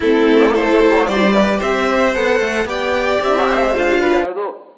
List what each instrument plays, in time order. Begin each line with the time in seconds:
0.00 cello A3, viola C4, violin E4 A4
0.52 viola E4, violin A4 C5
1.06 cello G3, viola G4, violin C5 D5
1.34 violin B4
1.58 cello C4, violin C5 E5
2.14 cello B3, viola A4, violin F#5
2.40 cello A3
2.65 cello B3, viola G4, violin D5 G5
3.20 cello C4, violin E5
3.49 violin C5
3.75 cello D4, viola F4, violin F5
4.00 violin B4